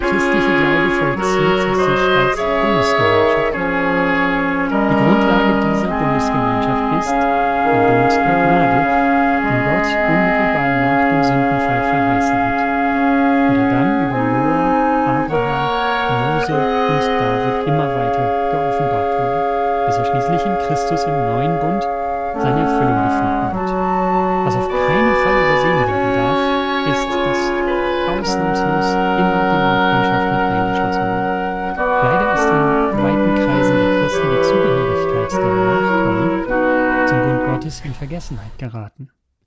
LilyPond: <<
  \new Staff \with { instrumentName = "flute" } { \time 4/4 \tempo 4 = 51 cis''4. dis''8 e''4 cis''4 | dis''2 f''2 | dis''4 f''2~ f''8 fis''8 | gis''4 fis''2 f''4~ |
f''2. fis''4 | a''4 gis''2. | fis''2. d''4 | b'4 cis''2 b'4 | }
  \new Staff \with { instrumentName = "oboe" } { \time 4/4 gis'4 ais'8 c''8 cis''4 gis'4 | ais'4 gis'2.~ | gis'1~ | gis'4 cis''4 dis''4 cis''4~ |
cis''1~ | cis''4 d''4 cis''4. b'8 | ais'2. fis'4 | b'2 ais'4 fis'4 | }
  \new Staff \with { instrumentName = "clarinet" } { \time 4/4 f'4 fis'4 gis'4 cis'4~ | cis'4 c'4 cis'2~ | cis'8 c'8 cis'2. | dis'4 ais'4 gis'2~ |
gis'2. cis'4 | fis'2. f'4 | cis'2. b8 cis'8 | d'4 g'4 fis'8 e'8 dis'4 | }
  \new Staff \with { instrumentName = "bassoon" } { \time 4/4 cis'4 fis4 cis8 dis8 f4 | g4 gis4 cis8 dis8 f8 cis8 | gis4 cis2 cis'4 | c'4 ais4 c'4 cis'4~ |
cis'2. a8 gis8 | fis4 b4 cis'4 cis4 | fis2. b8 a8 | g8 fis8 e4 fis4 b,4 | }
>>